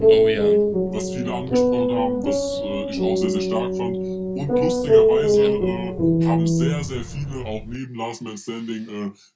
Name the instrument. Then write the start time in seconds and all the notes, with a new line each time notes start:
tuba
0.00 A3
0.38 G#3
0.72 F#3
1.51 B3
2.23 C#4
2.97 F#3
4.49 B3
4.88 A3
5.22 G#3
5.60 F#3
5.99 E3